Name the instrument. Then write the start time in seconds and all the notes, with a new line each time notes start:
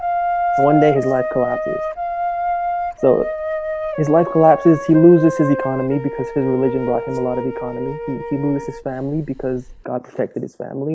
flute
0.00 F5
0.95 D#5
1.95 F5
2.98 D#5
3.93 C#5
4.92 C5
5.89 A#4